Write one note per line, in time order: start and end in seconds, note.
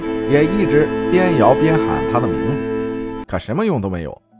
0.00 3.24 A2
0.00 3.24 C4
0.00 3.24 E4
0.00 3.24 A4